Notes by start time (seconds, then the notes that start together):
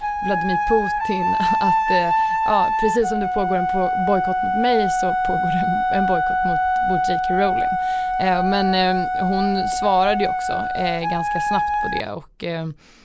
0.00 G#5
1.00 A5
3.00 F#5
11.00 G#5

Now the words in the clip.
Vladimir Putin att eh, ja, precis som det pågår en på bojkott mot mig så pågår det en, en bojkott mot, mot J.K. Rowling. Eh, men eh, hon svarade ju också eh, ganska snabbt på det och eh,